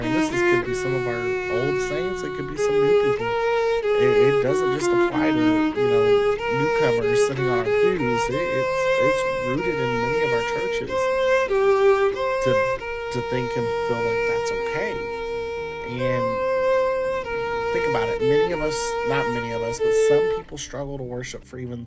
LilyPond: \new Staff \with { instrumentName = "violin" } { \time 4/4 \tempo 4 = 94 dis'8 f'8 fis'2. | gis'4 ais'4 gis'4 fis'8 f'8 | dis'4 gis'4 ais'4 gis'8 fis'8 | gis'8 ais'8 c''2 ais'4~ |
ais'4 c''4 g'4 c''4 | ais'1~ | ais'4 c''2 ais'4~ | ais'8 a'8 ais'2 a'4 | }